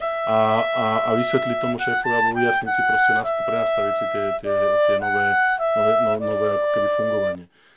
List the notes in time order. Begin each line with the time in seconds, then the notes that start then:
0.00 E5
1.77 F#5
2.03 A5
2.34 G5
2.65 F#5
3.23 E5
4.44 D5
5.00 F#5
5.58 E5
6.19 D5